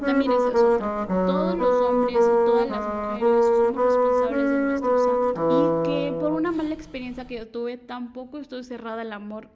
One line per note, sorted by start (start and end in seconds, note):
0.00 0.25 C#4
0.25 0.51 B3
0.52 0.79 A#3
0.79 1.06 G#3
1.08 1.57 F#3
1.57 2.11 B3
2.12 2.66 A#3
2.68 3.19 G#3
3.19 3.72 A#3
3.75 4.28 B3
4.29 4.81 C#4
4.81 5.34 B3
5.34 6.42 E3